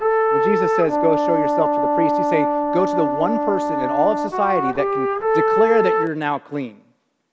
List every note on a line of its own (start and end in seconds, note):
0.00 0.87 A4
0.87 4.31 D4
4.31 4.75 F#4
4.77 5.20 G4
5.21 6.07 A4